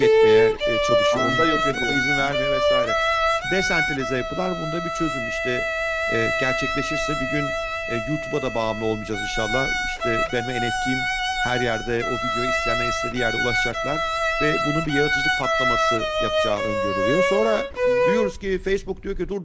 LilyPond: \new Staff \with { instrumentName = "violin" } { \time 4/4 \tempo 4 = 105 a'4 d''4 e''4 fis''4 | d''4 e''4 fis''4 e''4~ | e''1~ | e''1 |
fis''4. e''8 fis''2~ | fis''4 e''2 fis''4 | e''2 fis''4 e''4 | dis''4 cis''2 b'4 | }